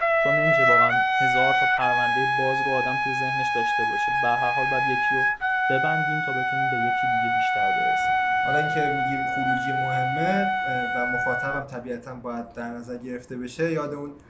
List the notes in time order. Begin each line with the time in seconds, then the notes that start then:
0.00 E5
0.89 F#5
1.80 G#5
5.39 F#5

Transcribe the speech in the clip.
چون نمیشه واقعا هزار تا پرونده باز رو آدم توی ذهنش داشته باشه. به هر حال باید یکی رو ببندیم تا بتونیم به یکی دیگه بیشتر برسیم. حالا اینکه میگی خروجی مهمه و مخاطبم طبیعتا باید در نظر گرفته بشه یاد اون